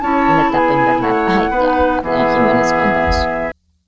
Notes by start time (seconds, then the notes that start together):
0.00 C#4 E4 C#5 A5
0.49 B3 G#4 G#5
1.00 A3 C#5 F#5
1.50 B3 D#4 B4
2.01 E3 B3 G#4 E5